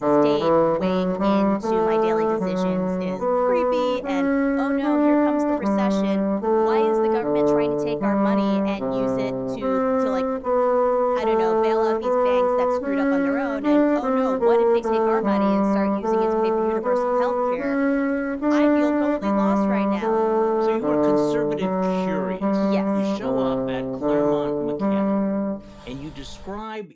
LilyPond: \new Staff \with { instrumentName = "bassoon" } { \time 4/4 \tempo 4 = 75 d8 e8 fis8 g8 a4 fis4 | b4 cis'4 d'4 g4 | a4 d4 g4 c4 | c'4 b4 a4 b4 |
cis'4 d'8 c'8 ais8 a8 g4 | a4 b4 cis'4 d'4 | g4 a4 d4 fis4 | g4 c4 d4 g4 | }